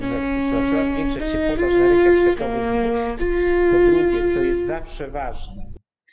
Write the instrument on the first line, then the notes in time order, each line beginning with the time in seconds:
viola
0.00 C#4
1.19 D#4
1.57 F4
2.38 A#3
3.19 F4